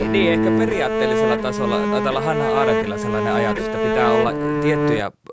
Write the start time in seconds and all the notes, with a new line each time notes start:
0.00 A2
0.72 A3
1.39 G#3
2.14 A3
2.84 G#3
3.58 A3
4.27 D3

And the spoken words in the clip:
Niin, niin ehkä periaatteellisella tasolla, täällä Hanna Aarentilla sellainen ajatus, että pitää olla tiettyjä